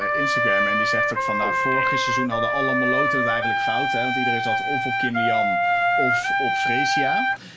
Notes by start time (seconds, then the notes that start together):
0.00 D5
1.15 C5
2.30 D5
3.41 G5
5.14 F5
6.23 G5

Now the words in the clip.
Instagram. En die zegt ook van, nou, oh, vorig okay. seizoen hadden alle moloten het eigenlijk fout. Hè, want iedereen zat of op Kim Lian of op Fresia.